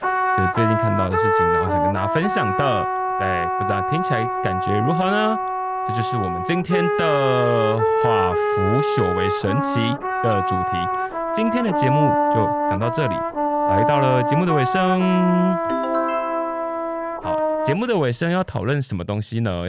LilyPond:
\new Staff \with { instrumentName = "trombone" } { \time 4/4 \tempo 4 = 108 fis'4 e'4 a'4 d'8 e'8 | fis'1~ | fis'1 | gis'2 a'4 gis'4~ |
gis'4 cis'4 fis'2 | e'4 d'2 e'4 | d'2 fis'4 e'4~ | e'2. dis'4 | }